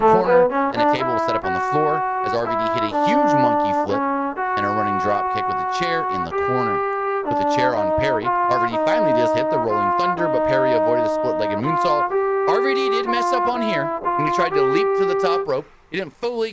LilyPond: \new Staff \with { instrumentName = "trombone" } { \time 4/4 \tempo 4 = 124 a8 b8 cis'8 d'8 e'4 fis'4~ | fis'4 e'4 d'2 | cis'4 fis'2.~ | fis'4 g'2 d'4 |
dis'4 f'4 dis'2 | f'4 dis'2. | f'4 g'2 f'4 | e'4 f'4 g'2 | }